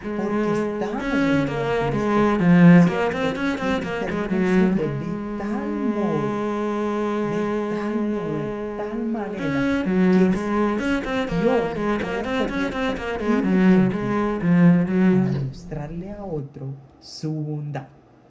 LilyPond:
\new Staff \with { instrumentName = "cello" } { \time 4/4 \tempo 4 = 125 gis2 cis'4 ais4 | gis4 f4 ais8 c'8 cis'8 c'8 | ais8 gis8 fis4 gis2~ | gis1~ |
gis2.~ gis8 cis'8~ | cis'8 fis4 gis4 cis'8 c'8 ais8~ | ais8 gis8 ais8 c'8 cis'8 c'8 ais8 gis8 | fis4 gis4 f4 fis4 | }